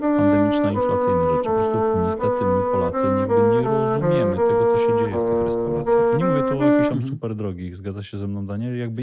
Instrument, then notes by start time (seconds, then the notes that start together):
bassoon
0.00 D4
0.73 B3
1.43 A3
2.18 B3
2.92 C4
3.28 A#3
3.63 A3
3.99 F3
4.36 A#3
5.10 A#2
5.85 A#3
6.19 C4
6.58 D4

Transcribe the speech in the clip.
pandemiczne, inflacyjne rzeczy. Po prostu niestety my Polacy jakby nie rozumiemy tego, co się dzieje w tych restauracjach. I nie mówię tu o jakichś tam super drogich, zgadza się ze mną Daniel, jakby